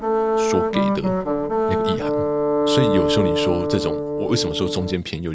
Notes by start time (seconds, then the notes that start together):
0.00 A3
0.72 G3
1.02 F#3
1.24 D3
1.48 A3
1.98 D3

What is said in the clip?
所给的那个意涵。所以有时候你说这种，我为什么说中间偏右？